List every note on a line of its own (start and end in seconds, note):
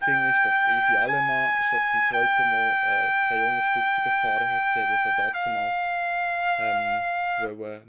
0.00 1.07 G5
1.07 2.12 G#5
2.12 5.34 G5
5.34 7.48 F5